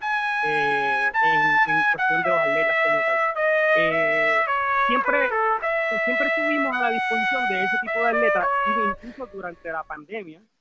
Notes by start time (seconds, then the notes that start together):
0.00 G#5
1.13 A5
1.67 G#5
1.98 F#5
2.24 E5
3.35 D#5
3.90 E5
4.46 C#5
5.04 B4
5.30 A4
5.62 E5
6.72 F#5
7.86 E5
8.12 D5
8.41 C#5